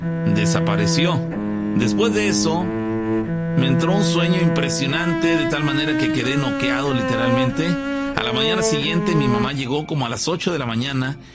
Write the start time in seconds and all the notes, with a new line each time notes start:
0.00 E3
1.34 G#2
2.60 A2
3.26 E3
4.90 E4
5.52 D#4
6.20 C#4
6.89 C4
7.50 C#4
8.16 A3
8.84 G#3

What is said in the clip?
desapareció. Después de eso, me entró un sueño impresionante de tal manera que quedé noqueado literalmente. A la mañana siguiente mi mamá llegó como a las 8 de la mañana